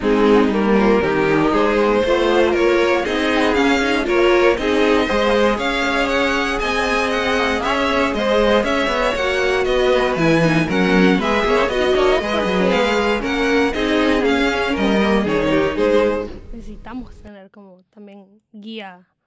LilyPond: <<
  \new Staff \with { instrumentName = "violin" } { \time 4/4 \tempo 4 = 118 gis'4 ais'2 c''4~ | c''4 cis''4 dis''4 f''4 | cis''4 dis''2 f''4 | fis''4 gis''4 fis''4 e''4 |
dis''4 e''4 fis''4 dis''4 | gis''4 fis''4 e''4 dis''4~ | dis''4 f''4 fis''4 dis''4 | f''4 dis''4 cis''4 c''4 | }
  \new Staff \with { instrumentName = "violin" } { \time 4/4 dis'4. f'8 g'4 gis'4 | c''4 ais'4 gis'2 | ais'4 gis'4 c''4 cis''4~ | cis''4 dis''2 cis''4 |
c''4 cis''2 b'4~ | b'4 ais'4 b'8 cis''8 dis''8 cis''8 | b'2 ais'4 gis'4~ | gis'4 ais'4 gis'8 g'8 gis'4 | }
  \new Staff \with { instrumentName = "viola" } { \time 4/4 c'4 ais4 dis'2 | f'2 dis'4 cis'8 dis'8 | f'4 dis'4 gis'2~ | gis'1~ |
gis'2 fis'2 | e'8 dis'8 cis'4 gis'4 fis'4 | gis'2 cis'4 dis'4 | cis'4. ais8 dis'2 | }
  \new Staff \with { instrumentName = "cello" } { \time 4/4 gis4 g4 dis4 gis4 | a4 ais4 c'4 cis'4 | ais4 c'4 gis4 cis'4~ | cis'4 c'2 cis'4 |
gis4 cis'8 b8 ais4 b4 | e4 fis4 gis8 ais8 b8 ais8 | gis8 fis8 gis4 ais4 c'4 | cis'4 g4 dis4 gis4 | }
>>